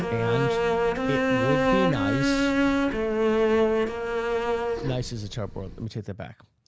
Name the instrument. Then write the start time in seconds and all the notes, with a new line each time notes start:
cello
0.00 A#3
0.96 C4
1.94 C#4
2.92 A3
3.87 A#3